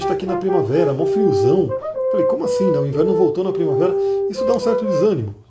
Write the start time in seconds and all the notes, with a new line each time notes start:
0.00 G4
0.26 F4
0.46 G4
0.72 G#4
0.97 G4
1.67 C5
1.81 D#5
1.94 C5
2.41 B4
2.91 A4
3.41 G4
4.34 C5
4.59 B4
4.83 C5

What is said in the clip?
está aqui na primavera, mó friozão. Falei, como assim? Né? O inverno voltou na primavera. Isso dá um certo desânimo.